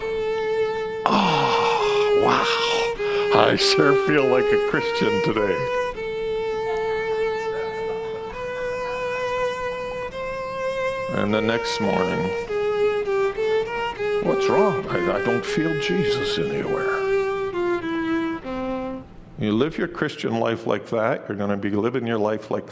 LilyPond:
\new Staff \with { instrumentName = "violin" } { \time 4/4 \tempo 4 = 101 a'2 ais'4 gis'4 | ais'4 gis'4 g'4 gis'4 | ais'4 b'4 a'2~ | a'2 b'2~ |
b'4 c''2 ais'4~ | ais'4 gis'4 g'8 a'8 ais'8 gis'8 | g'4 f'8 g'8 gis'2 | g'4. f'8 e'4 c'4 | }